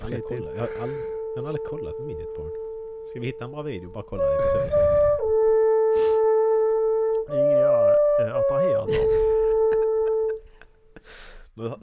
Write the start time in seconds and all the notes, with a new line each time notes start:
0.00 A4
4.15 C#5
4.70 D5
5.19 A4
7.28 D5
8.31 C#5
8.85 A4